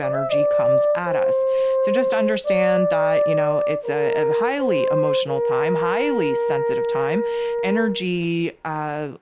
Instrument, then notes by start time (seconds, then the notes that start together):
horn
0.00 D5
0.13 E5
0.30 D5
1.03 C5
2.44 D5
3.83 A#4
4.57 C5
5.27 A#4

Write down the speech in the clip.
energy comes at us. So just understand that, you know, it's a, a highly emotional time, highly sensitive time. Energy uh,